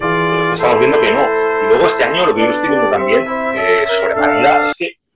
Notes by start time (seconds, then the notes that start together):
0.00 E3 F4 G#4 D5
0.59 A3 E4 A4 C5
2.34 B3 D4 D5
2.66 G4
2.96 C4 E5
3.25 E4 C5
3.55 C#4 A4 E5
3.87 A#4
4.14 D4 A4 F5
4.48 D5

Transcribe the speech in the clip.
pero es que estamos viendo que no. Y luego este año lo que yo estoy viendo también, eh, sobremanera, es que,